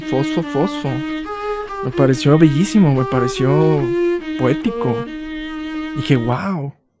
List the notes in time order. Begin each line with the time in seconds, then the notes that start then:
0.01 D#4
0.42 D4
0.85 D#4
1.24 G#4
1.68 G4
1.93 F4
2.10 D#4
2.96 G4
3.35 F#4
3.79 F4
4.20 D#4
4.65 A#3
5.06 D#4